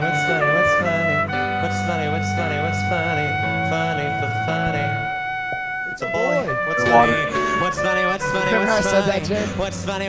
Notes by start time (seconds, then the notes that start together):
0.00 F#5
0.40 D5
0.84 E5
1.28 F#5
6.00 E5
6.47 D5
7.31 C#5
7.76 D5
8.20 B4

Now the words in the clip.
What's funny? What's funny? What's funny? What's funny? What's funny? Funny for funny. It's a boy. What's funny? What's funny? What's funny? Remember What's I said funny? that, Jay? What's funny?